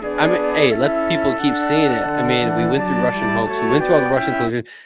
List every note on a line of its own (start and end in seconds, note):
0.00 0.69 B3
0.00 0.69 D4
0.00 0.71 G#4
0.00 0.69 D5
0.69 1.38 C#4
0.69 1.39 E4
0.69 2.78 A4
0.69 1.38 E5
1.38 3.11 D4
1.38 2.05 D4
1.38 2.76 F#5
2.05 2.39 D3
2.41 2.76 E3
2.76 3.11 F#3
2.76 3.47 D5
2.76 3.79 A5
3.12 3.44 G3
3.12 3.45 E4
3.44 3.78 A3
3.44 4.14 F#4
3.44 3.80 C#5
3.78 4.13 B3
3.78 4.15 D5
3.78 4.48 G5
4.14 4.48 C#4
4.14 4.50 E4
4.14 4.50 E5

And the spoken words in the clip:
I mean, hey, let the people keep seeing it. I mean, we went through Russian hoax. We went through all the Russian collusion.